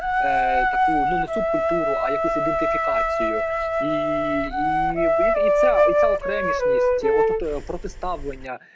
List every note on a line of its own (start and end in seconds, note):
0.00 1.26 F#5
1.26 4.50 E5
4.50 4.92 F#5
4.95 5.34 E5
5.34 6.18 D5
6.21 6.59 C#5
6.59 7.01 B4
7.01 7.43 A4